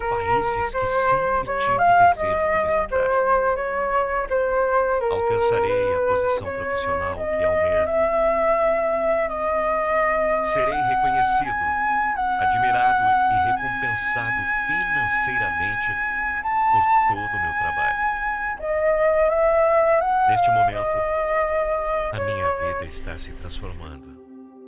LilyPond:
\new Staff \with { instrumentName = "flute" } { \time 4/4 \tempo 4 = 84 ais'4 c''4 cis''8 f''8 dis''4 | c''4 cis''4 c''4 ais'4 | b'4 cis''4 dis''4 e''4~ | e''4 dis''2 fis''4 |
gis''4 fis''2 gis''4~ | gis''2. a''4 | gis''2 dis''4 e''4 | fis''8 f''8 dis''2 cis''4 | }